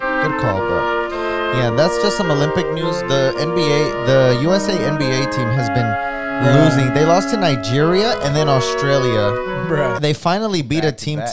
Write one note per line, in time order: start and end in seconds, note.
0.00 0.52 C4
0.00 0.56 D#4
0.00 0.28 G4
0.00 0.55 C5
0.30 0.54 A4
0.52 1.08 A#3
0.52 2.21 F4
0.52 1.09 A#4
0.52 1.08 D5
1.08 1.68 A3
1.08 1.65 C5
1.08 1.63 D#5
1.65 2.23 A#3
1.65 2.76 A#4
1.65 2.20 D5
2.21 2.79 D#3
2.21 2.76 G4
2.21 3.33 C5
2.76 3.33 F3
2.76 4.42 F4
2.76 3.33 A4
3.33 3.87 A#3
3.33 5.00 A#4
3.33 4.44 D5
3.87 4.42 G#3
4.42 4.98 G3
4.42 5.55 D#4
4.42 5.00 D#5
4.99 5.54 G#3
4.99 7.78 G#4
4.99 5.56 C5
5.54 7.76 C#4
5.54 6.11 F5
6.11 8.87 E5
7.76 8.33 G#3
7.76 8.32 G#4
7.76 8.33 B4
8.33 8.88 A#3
8.33 9.98 F#4
8.33 9.16 C#5
8.87 9.44 B3
8.87 9.43 D#5
9.16 9.72 B4
9.44 9.98 F#3
9.44 9.98 C#5
9.75 9.98 A#4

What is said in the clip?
Good call, but yeah, that's just some Olympic news. The NBA, the USA NBA team has been Bruh. losing. They lost to Nigeria and then Australia. Bruh. They finally beat Back a team back.